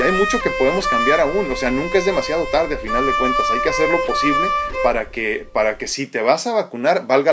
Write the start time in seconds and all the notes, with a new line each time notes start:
0.00 D#5
0.40 C5
0.83 D5
1.20 C5
2.87 D5
3.66 C5
4.09 D5
4.73 C5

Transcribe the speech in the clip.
hay mucho que podemos cambiar aún. O sea, nunca es demasiado tarde a final de cuentas. Hay que hacer lo posible para que, para que si te vas a vacunar valga